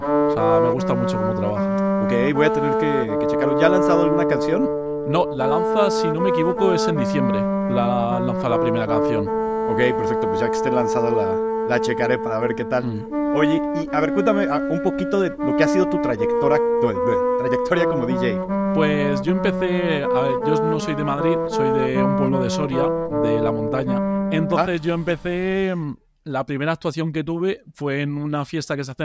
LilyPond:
\new Staff \with { instrumentName = "bassoon" } { \time 4/4 \tempo 4 = 78 d8 e8 fis4 g4 a4 | d2. a4 | b8 a8 g4. fis8 e8 d8 | a1~ |
a4 d'4 cis'2 | d'4 ais4 b4 e8 fis8 | g4 fis4 b8 a8 gis8 e8 | a8 g8 fis8 e8 d4 g4 | }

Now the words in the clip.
O sea, me gusta mucho cómo trabaja. Ok, voy a tener que, que checarlo. ¿Ya ha lanzado alguna canción? No, la lanza, si no me equivoco, es en diciembre. La lanza la primera canción. Ok, perfecto. Pues ya que esté lanzada, la, la checaré para ver qué tal. Mm. Oye, y a ver, cuéntame ah, un poquito de lo que ha sido tu trayectoria, tu, trayectoria como DJ. Pues yo empecé, a ver, yo no soy de Madrid, soy de un pueblo de Soria, de la montaña. Entonces ah. yo empecé, mm, la primera actuación que tuve fue en una fiesta que se hace